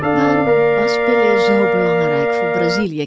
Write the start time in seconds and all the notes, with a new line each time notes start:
0.00 D4 A4 D5 F5
0.24 C4
0.44 A#3 A#4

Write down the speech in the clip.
Waarom was Pelé zo belangrijk voor Brazilië?